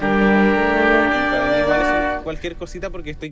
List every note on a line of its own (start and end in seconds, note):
0.00 0.55 G3
0.00 2.23 D4
0.00 1.67 G4
0.00 1.10 A#4
0.55 1.10 A3
1.10 2.21 A#3
1.10 2.21 D5
1.67 2.22 F#4